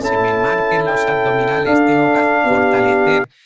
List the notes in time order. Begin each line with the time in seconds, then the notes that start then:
0.00 C#4 E4 A4 A5
0.85 G5
1.64 D4 F5
2.44 B3 G4